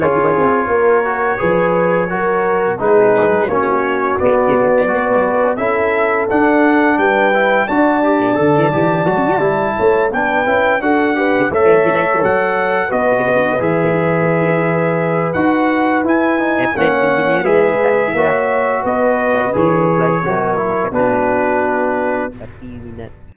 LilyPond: <<
  \new Staff \with { instrumentName = "trumpet" } { \time 4/4 \tempo 4 = 86 cis''1 | b'4 cis''4 d''2 | e''4 fis''4 g''4 a''4~ | a''2~ a''8 g''4 fis''8~ |
fis''8 e''4 fis''4 dis''4 e''8~ | e''2 fis''4 gis''4 | fis''4 e''2 dis''4 | cis''2 b'2 | }
  \new Staff \with { instrumentName = "horn" } { \time 4/4 gis'4 ais'4 b'4 ais'4 | gis'4 fis'2 b'4 | a'2 b'4 d''4~ | d''2 cis''8 b'4 a'8 |
b'8 cis''2 b'4.~ | b'1 | cis''4 b'4 cis''4 b'4~ | b'4 ais'4 fis'2 | }
  \new Staff \with { instrumentName = "trombone" } { \time 4/4 f'4. fis'8 gis'4 fis'4 | dis'4 cis'4 b4 fis'4 | e'4 d'4. e'8 fis'8 g'8 | a'8 g'8 fis'8 e'4 d'8 e'8 fis'8 |
g'8 a'2 fis'4 gis'8~ | gis'2 fis'4 e'8 dis'8 | cis'4 gis'4 fis'2 | gis'4 fis'8 e'8 d'2 | }
  \new Staff \with { instrumentName = "tuba" } { \time 4/4 cis'8 c'8 ais4 f4 fis4 | gis4 ais4 b2 | cis'4 d'4 g4 d'4 | d8 e8 fis8 g8 a8 b8 cis'8 d'8~ |
d'8 a4 fis4 b4 e8~ | e2 dis'4 e'4 | ais4 gis4 ais4 b4 | e4 fis4 b2 | }
>>